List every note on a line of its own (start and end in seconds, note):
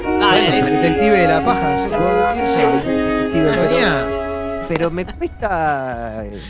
0.00 0.48 D#4
0.00 0.49 F#4
0.00 0.47 A#4
0.00 0.97 F#5
0.48 0.94 C4
0.48 0.95 D#4
0.48 1.43 G#4
0.95 1.42 C#4
0.95 1.89 C#4
0.95 1.40 F5
1.40 1.88 F#3
1.40 1.90 A#4
1.40 1.87 F#5
1.88 2.34 G#3
1.88 2.36 G#4
1.88 2.35 B4
1.88 2.34 F5
2.34 2.81 A#3
2.34 2.82 C#4
2.34 2.82 A#4
2.34 2.81 F#5
2.82 3.31 C4
2.82 3.29 D#4
2.82 4.73 G#4
2.82 3.29 D#5
3.29 4.70 C#4
3.29 4.71 C#4
3.29 4.72 E5